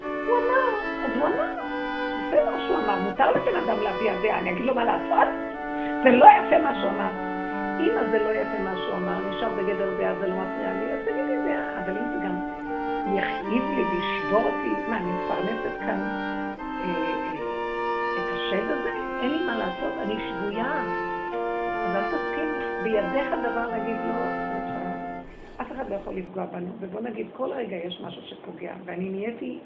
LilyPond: <<
  \new Staff \with { instrumentName = "flute" } { \time 4/4 \tempo 4 = 76 d''4 e''8 fis''8 g''4 fis''4 | d''2 e''4 fis''4 | e''4 fis''4 e''4 d''4~ | d''4 e''4 fis''2 |
g''4 ais''4 a''4. g''8~ | g''4 a''4 ais''4 g''4~ | g''2 a''4 f''4 | g''2 f''2 | }
  \new Staff \with { instrumentName = "oboe" } { \time 4/4 a'2 b'4 cis''4 | b'2 a'2~ | a'1~ | a'1 |
ais'8 c''8 d''2 c''4 | ais'4 c''4 d''2 | c''4. ais'8 a'4 d''4~ | d''4 c''8 ais'8 a'2 | }
  \new Staff \with { instrumentName = "clarinet" } { \time 4/4 fis'4 e'4 d'4 cis'4 | fis'2 e'4 d'4 | cis'4 d'4. cis'8 fis'4~ | fis'4 cis'4 d'2~ |
d'4 g'2 fis'4 | d'4 dis'4 f'2~ | f'4 e'4 f'2~ | f'4 e'4 c'2 | }
  \new Staff \with { instrumentName = "bassoon" } { \time 4/4 d'4 cis'4 b4 ais4 | b2 cis'4 d'4 | a8 g8 fis8 g8 a4 d4~ | d4 a4 d'2 |
ais8 a8 g4 d'4 d4 | g4 c'4 ais2 | c'4 c4 f4 ais8 a8 | ais4 c'4 f2 | }
>>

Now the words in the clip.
הוא אמר, אז הוא אמר. בסדר שהוא אמר, מותר לבן אדם להביע דעה, אני אגיד לו מה לעשות? זה לא יפה מה שהוא אמר. אם זה לא יפה מה שהוא אמר, נשאר בגדר דעה, זה לא מפריע לי, אז תגידי דעה. אבל אם זה גם יכאיב לי וישבור אותי, מה, אני מפרנסת כאן אה, אה, את השד הזה? אין לי מה לעשות, אני שבויה. אז אל תסכימי. בידך דבר להגיד לא, רוצה... אף אחד לא יכול לפגוע בנו, ובוא נגיד, כל רגע יש משהו שפוגע, ואני נהייתי